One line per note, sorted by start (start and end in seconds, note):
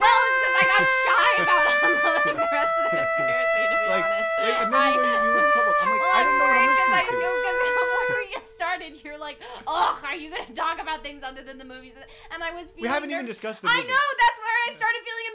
0.01 1.16 C5
1.16 2.33 D5
2.37 4.71 E5
4.71 5.85 D5
5.85 7.03 C5
7.06 8.24 B4
8.24 12.91 A4